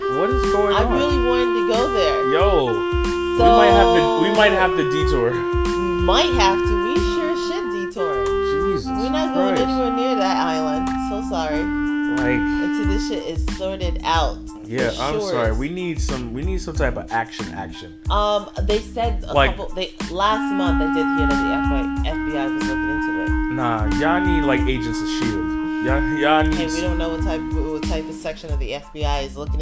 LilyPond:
\new Staff \with { instrumentName = "clarinet" } { \time 4/4 \tempo 4 = 68 g'4 f'4 g'4 f'4~ | f'4 fis'4 f'2~ | f'4 g'4 c'2~ | c'4 d'2 dis'4~ |
dis'1~ | dis'2. cis'4~ | cis'4 dis'2 d'4 | dis'1 | }